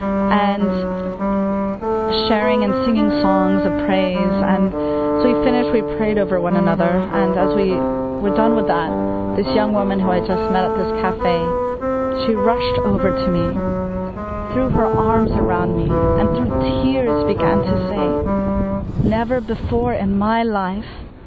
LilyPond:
\new Staff \with { instrumentName = "bassoon" } { \time 4/4 \tempo 4 = 102 g4 fis4 g4 a4 | b8 c'8 d'2 g4 | d2. g8 fis8 | e8 d8 c4 d4 g,4 |
c8 b,8 a,8 a4. b4 | c'4 b4 c'4 fis4 | gis4 a4 a,4 e4 | c4 d8 e8 fis8 d8 g4 | }